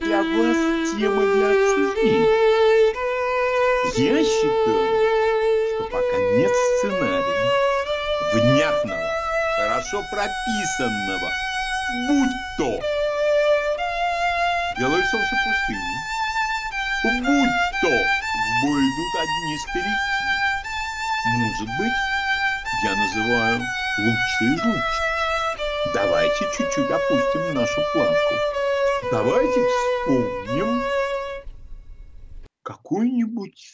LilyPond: \new Staff \with { instrumentName = "violin" } { \time 4/4 \tempo 4 = 61 e'4 g'4 a'4 b'4 | a'2 b'4 cis''4 | d''4 e''4 fis''2~ | fis''4 d''4 f''4 g''4 |
a''4 g''8 f''8 g''8 a''8 ais''4 | g''4 a''4 g''4 a''8 g''8 | fis''4 e''4 d''4 cis''4 | d''4 cis''8 b'4. cis''4 | }